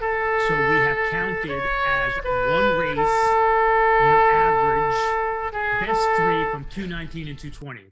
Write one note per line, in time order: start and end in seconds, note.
0.00 1.46 A4
1.48 2.22 C#5
2.24 2.96 B4
2.96 5.52 A4
5.52 5.87 G#4
5.87 6.60 A4